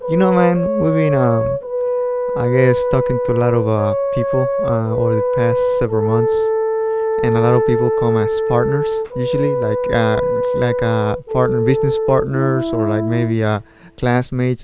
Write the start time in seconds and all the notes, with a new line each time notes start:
0.00 B4
0.54 C#5
1.61 B4
3.74 C#5
4.85 B4
5.88 A4
9.10 B4
11.27 A4
12.29 E4